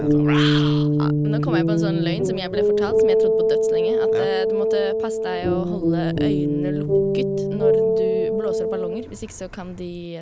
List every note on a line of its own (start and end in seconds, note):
0.00 1.45 D3
1.45 2.17 E3
2.18 2.52 F#3
2.52 2.88 G#3
2.89 5.42 A3
5.44 5.79 F3
5.79 6.15 E3
6.16 6.87 D3
6.87 7.58 G3
7.58 9.03 A3